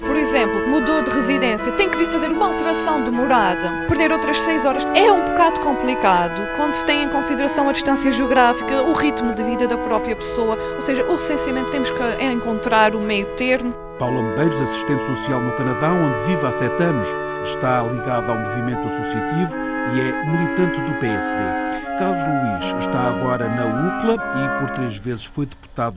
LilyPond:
<<
  \new Staff \with { instrumentName = "flute" } { \time 4/4 \tempo 4 = 77 cis''4 dis''4 e''4 fis''4 | gis''4 a''4 fis''8 f''8 a''16 fis''16 a''8 | gis''2. fis''4~ | fis''4 e''2.~ |
e''2 cis''4. d''8~ | d''1 | fis''4 gis''2 fis''4 | f''4 dis''2 cis''4 | }
  \new Staff \with { instrumentName = "oboe" } { \time 4/4 a'2 b'4 cis''4 | b'4 cis''4 a'4 b'4~ | b'2 cis''2 | b'1~ |
b'2 a'2~ | a'2. fis'4 | a'4 gis'2.~ | gis'4 ais'4 gis'8 fis'8 f'4 | }
  \new Staff \with { instrumentName = "clarinet" } { \time 4/4 e'4 fis'4 e'2~ | e'2 fis'2 | e'1 | dis'4 gis'2.~ |
gis'2 e'2 | fis'1 | d'4 dis'4 e'4 dis'4 | cis'2 c'4 gis4 | }
  \new Staff \with { instrumentName = "bassoon" } { \time 4/4 a4 gis8 fis8 gis4 a4 | e4 a4 d'4 dis'4 | e'4. dis'8 cis'8 b8 a4 | b4 e2.~ |
e2 a4 a,4 | d1~ | d4 c'4 cis'4 c'4 | cis'4 fis4 gis4 cis4 | }
>>